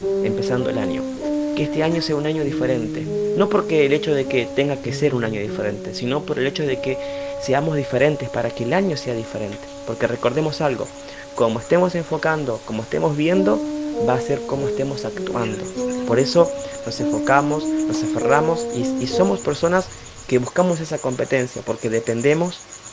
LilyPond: \new Staff \with { instrumentName = "tuba" } { \time 4/4 \tempo 4 = 99 g4 c'4 d'4 dis'4 | dis4 gis2 cis'4 | cis4 fis2 cis'4~ | cis'1~ |
cis'1~ | cis'2 d'4 ais4 | gis4 fis4 b4 cis'4 | d'4 dis'4 ais4 c'8 ais8 | }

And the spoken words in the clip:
empezando el año. Que este año sea un año diferente no porque el hecho de que tenga que ser un año diferente, sino por el hecho de que seamos diferentes para que el año sea diferente. Porque recordemos algo, como estemos enfocando, como estemos viendo, va a ser como estemos actuando. Por eso nos enfocamos, nos aferramos y, somos personas que buscamos esa competencia, porque dependemos